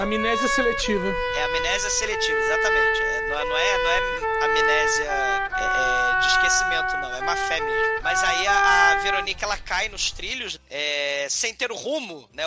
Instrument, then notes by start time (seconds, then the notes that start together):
oboe
0.00 C#5
0.83 B4
2.10 A4
3.38 B4
4.21 A4
5.06 G4
5.51 F#4
7.18 G4
7.57 A4
8.03 F#4
8.45 G4